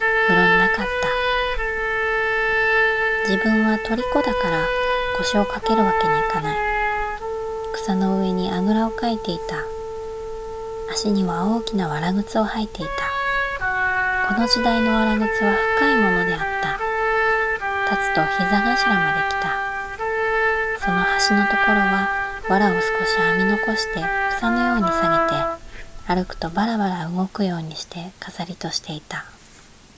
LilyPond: \new Staff \with { instrumentName = "oboe" } { \time 4/4 \tempo 4 = 75 a'4 b'4 a'2~ | a'4 b'2 a'4 | gis'4 a'2.~ | a'1 |
cis''4 fis'4 b'4 a'4~ | a'8 g'8 a'4 g'2~ | g'4 a'4 g'2 | a'2 g'8 f'8 e'4 | }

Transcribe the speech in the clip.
無論なかった。自分は虜だから腰をかけるわけにいかない。草の上にあぐらをかいていた。足には大きなわら靴を履いていた。この時代のわら靴は深いものであった。立つと膝頭まで来た。その端のところは藁を少し編み残して房のように下げて歩くとバラバラ動くようにして飾りとしていた。